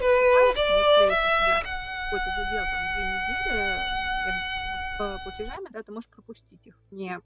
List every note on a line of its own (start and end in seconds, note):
0.00 0.54 B4
0.55 1.09 D5
1.09 1.63 E5
1.64 5.56 F#5